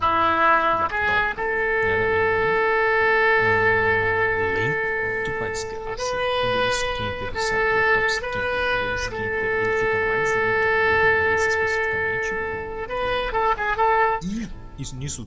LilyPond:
\new Staff \with { instrumentName = "oboe" } { \time 4/4 \tempo 4 = 135 e'2 gis'4 a'4~ | a'1~ | a'1~ | a'4. b'2~ b'8~ |
b'8 a'2 b'4.~ | b'8 a'2.~ a'8~ | a'1~ | a'4 b'4 a'8 gis'8 a'4 | }